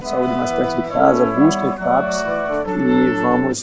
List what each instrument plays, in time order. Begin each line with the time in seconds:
0.00 bassoon G#3, clarinet B3, oboe B4, flute E5
0.48 bassoon E3
0.87 bassoon A3, clarinet C#4, oboe E4, flute C#5
1.33 bassoon G3, clarinet B3
1.76 bassoon F#3, clarinet A3, oboe F#4, flute D5
2.23 bassoon E3
2.47 bassoon D3
2.64 bassoon F#3, clarinet D4, flute A4, oboe A4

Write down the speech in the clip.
de saúde mais perto de casa, busquem CAPS e vamos